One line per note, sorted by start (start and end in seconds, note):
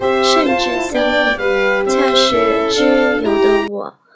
0.00 0.46 C4
0.00 0.45 G4
0.00 0.93 C5
0.00 0.45 E5
0.45 0.68 F4
0.45 0.92 F4
0.45 0.91 A5
0.69 0.89 E4
0.89 1.38 B3
0.89 1.35 D4
0.89 1.39 D5
0.89 1.37 G5
1.37 1.84 G3
1.37 2.29 G4
1.37 1.85 B4
1.37 1.84 F5
1.86 2.32 C4
1.86 2.32 C5
1.86 2.75 E5
2.29 2.76 C#4
2.29 2.74 E4
2.29 3.24 A4
2.74 3.20 D4
2.74 3.22 D4
2.74 3.21 F5
3.21 3.68 E4
3.21 3.67 G4
3.21 3.68 G4
3.21 3.68 A#5